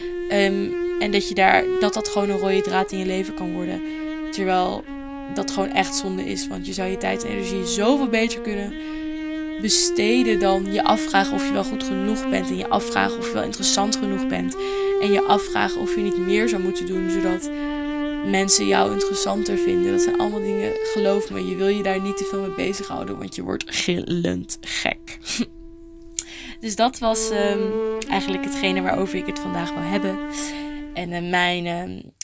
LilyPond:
\new Staff \with { instrumentName = "viola" } { \time 4/4 \tempo 4 = 62 f'4. fis'8 gis'4 dis'4~ | dis'4 cis'2 ais4~ | ais4 dis'4 f'4 dis'8 cis'8 | c'4 ais4 c'4 g'4 |
f'4. e'8 d'4 g'4 | f'4 a'4 g'2 | e'1 | a4 cis'4 d'2 | }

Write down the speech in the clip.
Um, en dat je daar, dat dat gewoon een rode draad in je leven kan worden. Terwijl dat gewoon echt zonde is. Want je zou je tijd en energie zoveel beter kunnen besteden dan je afvragen of je wel goed genoeg bent. En je afvragen of je wel interessant genoeg bent. En je afvragen of je niet meer zou moeten doen, zodat mensen jou interessanter vinden. Dat zijn allemaal dingen, geloof me, je wil je daar niet te veel mee bezighouden, want je wordt gillend gek. dus dat was um, eigenlijk hetgene waarover ik het vandaag wil hebben. En uh, mijn, uh,